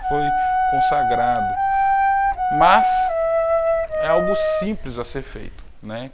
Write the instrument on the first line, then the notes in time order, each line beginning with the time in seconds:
flute
0.00 F#5
1.55 G5
2.36 F#5
3.08 E5
3.89 D#5